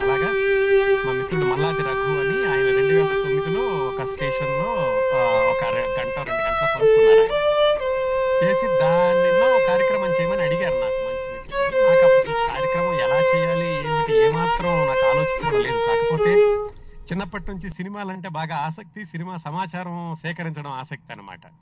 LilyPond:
\new Staff \with { instrumentName = "violin" } { \time 4/4 \tempo 4 = 115 g'2~ g'8 fis'8 g'4~ | g'1 | c''1 | e''4 a'4 d''4 c''4~ |
c''1~ | c''2 cis''8 c''4 ais'8 | c''2~ c''8 ais'8 a'8 ais'8 | c''4. ais'16 gis'16 ais'4 gis'4 | }